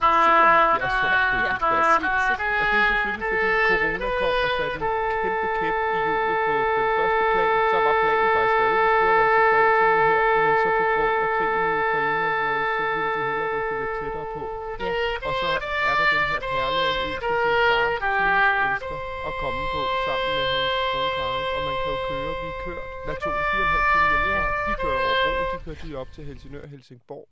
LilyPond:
\new Staff \with { instrumentName = "oboe" } { \time 4/4 \tempo 4 = 75 e'4 fis'4 e'8 fis'8 gis'4 | a'4 b'4 a'2~ | a'1~ | a'1~ |
a'2~ a'8 ais'8 c''8 d''8~ | d''8 c''4 ais'4 g'4 c''8~ | c''1~ | c''4 d''2 c''4 | }